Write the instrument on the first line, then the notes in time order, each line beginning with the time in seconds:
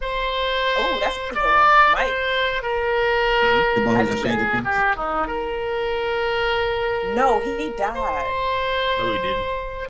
oboe
0.01 C5
1.34 D5
1.97 C5
2.62 A#4
4.28 G#4
4.64 G4
4.95 D#4
5.27 A#4
7.94 C5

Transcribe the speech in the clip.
Oh, that's a good one. Mike. Mm-hmm. The one who's in Stranger Things? No, he died. No, he didn't.